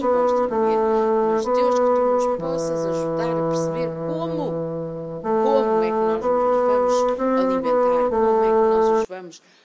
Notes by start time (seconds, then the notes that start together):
0.00 B3
0.49 A3
1.43 B3
2.38 E3
5.23 A3
6.20 B3
7.17 C4
7.62 B3
8.10 A3